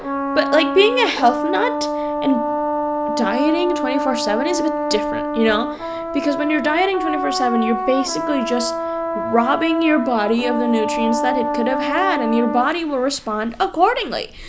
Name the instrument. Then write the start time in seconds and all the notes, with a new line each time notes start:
trombone
0.00 C#4
1.17 D4
5.77 E4
6.92 F#4
8.07 E4
10.38 D4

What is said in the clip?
but like being a health nut and dieting 24 7 is a bit different, you know? Because when you're dieting 24 7, you're basically just robbing your body of the nutrients that it could have had, and your body will respond accordingly.